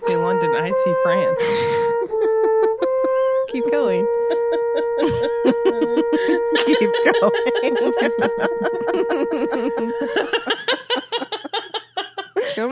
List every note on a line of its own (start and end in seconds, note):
0.02 0.68 A#4
0.68 1.36 C5
1.36 2.06 A#4
2.09 2.78 A4
2.78 3.48 C5
3.49 10.47 A#4